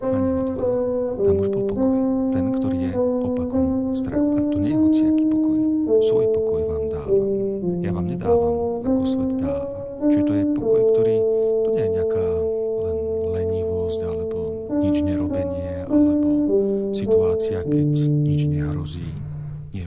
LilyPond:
\new Staff \with { instrumentName = "tuba" } { \time 4/4 \tempo 4 = 102 c'4 b4 g4 c'4~ | c'4 b4 c'4 d'4 | dis'2 a2 | g4 f4 ais4 c'4 |
cis'4 d'4 a2~ | a1~ | a4 d'4 cis'4 d'4 | g4 a4 d2 | }